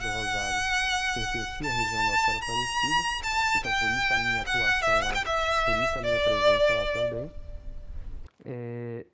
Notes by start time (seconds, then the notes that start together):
0.00 F#5
1.63 A5
2.41 A#5
3.23 A5
3.64 G5
4.46 F#5
4.82 E5
5.01 F#5
5.14 G5
5.25 E5
6.03 D5